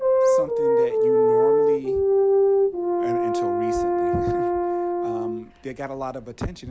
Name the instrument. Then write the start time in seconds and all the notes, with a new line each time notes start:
horn
0.00 C5
0.47 A#4
0.89 A4
1.83 G4
2.73 F4